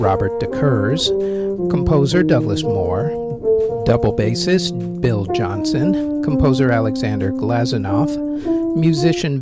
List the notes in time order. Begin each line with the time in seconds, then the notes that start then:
0.00 A#3
0.50 C4
1.05 G3
1.57 F3
2.11 D#3
2.62 A#3
3.43 A3
3.68 A#3
4.21 F3
5.28 F4
5.53 D#4
5.79 D4
6.29 C4
7.88 D4
8.45 E4
8.96 F4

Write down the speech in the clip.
Robert DeCurs, composer Douglas Moore, double bassist Bill Johnson, composer Alexander Glazunov, musician